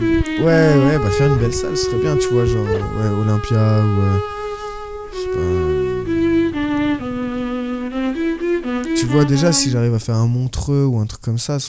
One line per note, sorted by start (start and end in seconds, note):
0.00 0.22 E4
0.22 0.46 D#4
0.47 0.93 C#4
0.93 1.40 G#4
1.41 2.66 F#4
2.66 2.77 A4
2.80 5.12 G#4
5.12 6.05 F#4
6.06 6.52 E4
6.53 6.99 D4
6.99 7.91 B3
7.91 8.14 C4
8.15 8.38 E4
8.40 8.63 F4
8.63 8.85 B3
8.85 9.08 E4
9.08 9.31 D4
9.32 9.78 C#4